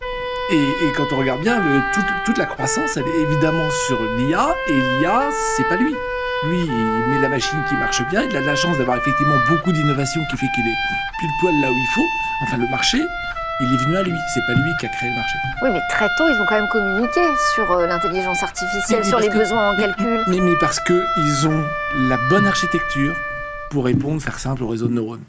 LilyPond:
\new Staff \with { instrumentName = "oboe" } { \time 4/4 \tempo 4 = 81 b'2 g'4. a'8 | b'2 c''4 a'4 | b'4 a'4 g'4 c''4 | d''4 e''8 f''8 g''4 a''4~ |
a''4 g''8 f''8 e''4 f''4 | g''4 f''2 d''4 | e''8 g''8 f''8 e''8 f''4 e''8 d''8 | e''4 d''2. | }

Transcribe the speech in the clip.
Et, quand on regarde bien, le, toute, la croissance, elle est évidemment sur l'IA, et l'IA, c'est pas lui. Lui, il met la machine qui marche bien, il a de la chance d'avoir effectivement beaucoup d'innovation qui fait qu'il est pile poil là où il faut. Enfin, le marché, il est venu à lui. C'est pas lui qui a créé le marché. Oui, mais très tôt, ils ont quand même communiqué sur euh, l'intelligence artificielle, sur les besoins en calcul. Mais, mais parce qu'ils ont la bonne architecture, pour répondre, faire simple, au réseau de neurones.